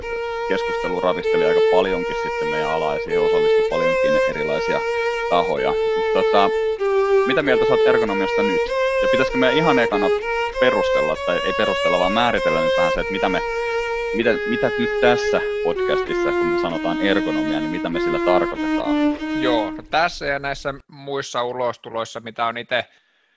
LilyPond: \new Staff \with { instrumentName = "violin" } { \time 4/4 \tempo 4 = 97 ais'2 a'4 ais'4~ | ais'4 a'4 c''4 ais'4~ | ais'4 a'2 g'4 | a'4 ais'4 c''4 ais'4 |
gis'8 ais'8 c''4 cis''2 | c''4 ais'2 gis'4~ | gis'4. fis'8 f'4 dis'4~ | dis'4 f'4 dis'8 d'8 dis'4 | }